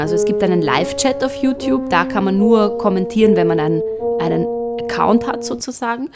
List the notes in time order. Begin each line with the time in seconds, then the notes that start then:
0.03 G#3
0.78 C#4
1.60 C4
2.38 A#3
3.21 A3
3.99 A#3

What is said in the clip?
Also es gibt einen Live-Chat auf YouTube, da kann man nur kommentieren, wenn man einen, einen Account hat sozusagen.